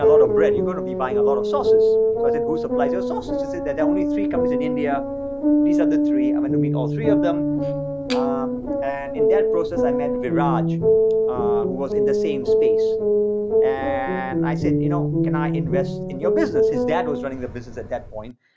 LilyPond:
\new Staff \with { instrumentName = "tuba" } { \time 4/4 \tempo 4 = 111 a8 gis8 fis4 gis4 a4 | ais4 b4 cis'4 d'4 | b4 cis'4 d'2 | d4 d'4 cis'4 b4 |
cis'4 a4 b4 e4 | a4 gis8 fis8 gis4 a4 | gis4 a8 cis'8 fis8 e8 d4 | e4 fis4 gis8 a8 b4 | }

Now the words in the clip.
a lot of bread, you're going to be buying a lot of sauces. So I said, Who supplies your sauces? He said there are only three companies in India. These are the three. I went to meet all three of them. Um, and in that process, I met Viraj, uh, who was in the same space. And I said, you know, can I invest in your business? His dad was running the business at that point.